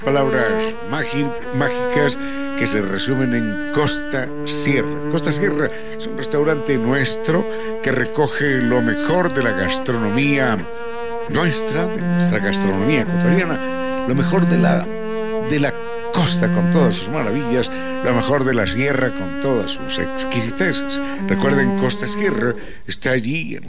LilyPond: \new Staff \with { instrumentName = "cello" } { \time 4/4 \tempo 4 = 85 a4 ais4 b4 cis'4 | d'2 d2 | a1 | d'4 c'4 ais8 a8 ais4 |
a4 f8 g8 a8 f8 c'4 | f4 a4 ais4 f4 | ais4 c'4 cis'2 | c'4 cis'4 g4 gis4 | }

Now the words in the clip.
palabras mágicas que se resumen en Costa Sierra. Costa Sierra es un restaurante nuestro que recoge lo mejor de la gastronomía nuestra, de nuestra gastronomía ecuatoriana, lo mejor de la, de la costa con todas sus maravillas, lo mejor de la sierra con todas sus exquisiteces. Recuerden, Costa Sierra está allí en